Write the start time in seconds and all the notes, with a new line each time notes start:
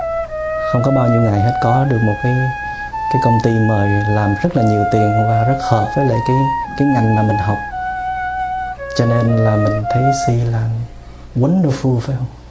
0.00 E5
0.28 D#5
0.78 E5
1.33 F#5
1.83 G#5
2.91 A5
3.41 G#5
4.54 F5
5.58 F#5
5.83 G#5
6.11 A#5
6.64 G#5
7.70 F#5
8.77 C#5
9.27 D#5
9.82 F5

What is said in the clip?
không có bao nhiêu ngày hết có được một cái cái công ty mời làm rất là nhiều tiền và rất hợp với lại cái cái ngành mà mình học. Cho nên là mình thấy C là wonderful phải không?